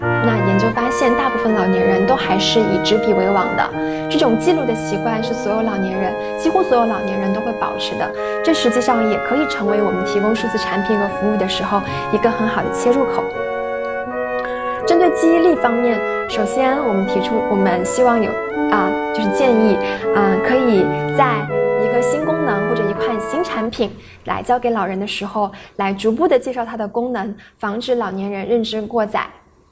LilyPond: <<
  \new Staff \with { instrumentName = "trumpet" } { \time 4/4 \tempo 4 = 81 ais'8 c''8 d''4 dis''4 fis''4 | f''4 g''2. | gis''2. dis''4 | f''4 fis''4 a''4 gis''4~ |
gis''4 fis''2 dis''8 cis''8 | dis''4 e''4 fis''2 | e''4 fis''4 g''4 e''4 | fis''4 e''4 d''4 cis''4 | }
  \new Staff \with { instrumentName = "horn" } { \time 4/4 f'4 ais'2.~ | ais'1 | c''1 | cis''1~ |
cis''8 b'8 ais'4 cis''4 b'4~ | b'2 cis''4 b'4~ | b'8 a'4. b'4 a'4~ | a'4 b'4 gis'4 a'4 | }
  \new Staff \with { instrumentName = "trombone" } { \time 4/4 d'8 dis'8 f'4 ais4 dis'4~ | dis'8 d'8 dis'2.~ | dis'2. gis'4~ | gis'4 cis'4 fis'2 |
f'4 cis'4 fis'2~ | fis'4 gis'4 fis'8 e'8 d'4 | e'4 d'2 cis'4 | d'8 cis'8 b4 e'2 | }
  \new Staff \with { instrumentName = "tuba" } { \time 4/4 ais,4 ais4 fis8 f8 dis4 | ais4 dis2 b4 | gis1 | cis'4 a8 gis8 fis4 cis'4 |
cis4 fis4 ais4 b4 | a4 gis4 ais4 b4 | cis'4 d'4 g4 a4 | d4 gis4 e4 a4 | }
>>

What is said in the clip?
那研究发现，大部分老年人都还是以纸笔为王的。这种记录的习惯是所有老年人，几乎所有老年人都会保持的。这实际上也可以成为我们提供数字产品和服务的时候一个很好的切入口。针对记忆力方面，首先我们提出，我们希望有啊，就是建议，嗯，可以在一个新功能或者一款新产品来交给老人的时候，来逐步的介绍它的功能，防止老年人认知过载。